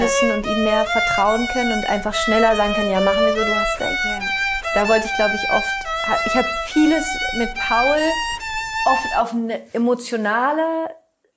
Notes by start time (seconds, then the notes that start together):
0.00 C#5
0.44 D#5
0.86 F5
1.25 F#5
2.12 E5
2.50 D#5
2.94 D5
3.35 E5
3.79 F#5
4.20 G5
4.63 E5
4.84 A5
5.04 G5
5.84 E5
6.70 F#5
7.55 G5
7.96 A#5
8.40 A5